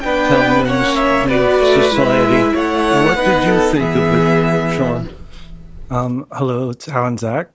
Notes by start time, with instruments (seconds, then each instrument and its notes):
0.00 cello B3, viola D4, violin B4 G5
0.64 cello A#3, viola C#4, violin C#5 F#5
0.95 violin E5
1.27 cello B3, viola F#4, violin B4 D5
1.59 cello A3
1.90 cello G#3, viola E4, violin E5
2.53 cello A3, violin C#5 F#5
3.14 cello B3, viola D#4, violin B4
3.46 violin A4
3.75 cello E3, viola B3, violin G#4 E5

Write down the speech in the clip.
Tao Leave Society. What did you think of it, Sean? Um, hello, it's Alan Zach.